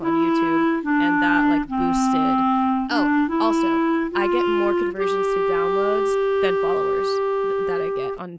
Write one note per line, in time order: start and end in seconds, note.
0.00 0.82 E4
0.82 1.64 D4
1.68 2.89 C4
2.89 3.28 D4
3.28 4.10 E4
4.10 4.92 F4
4.95 8.18 G4